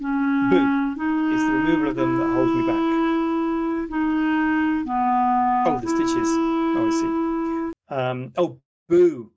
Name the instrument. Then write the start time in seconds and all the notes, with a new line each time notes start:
clarinet
0.00 C#4
0.95 D#4
1.94 E4
3.88 D#4
4.84 B3
5.82 E4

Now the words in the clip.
Boo. It's the removal of them that holds me back. Oh, the stitches. Oh, I see. Um, oh, boo.